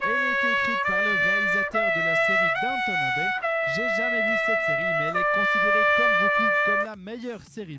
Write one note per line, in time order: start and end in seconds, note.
0.00 0.84 C#5
0.84 1.69 D5
1.73 2.54 E5
2.54 3.40 F#5
3.42 5.13 E5
5.13 6.85 D5